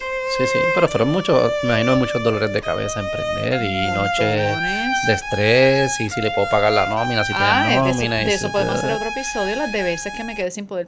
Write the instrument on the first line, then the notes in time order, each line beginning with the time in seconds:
violin
0.00 C5
0.87 D5
2.62 D#5
3.51 F5
4.36 G5
5.21 G#5
6.10 F5
6.96 G5
7.82 G#5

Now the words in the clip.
Sí, sí, pero fueron muchos, me imagino muchos dolores de cabeza emprender y noches de estrés y si le puedo pagar la nómina, si ah, tienes de eso, nómina. y de eso podemos hacer otro episodio, las de veces que me quedé sin poder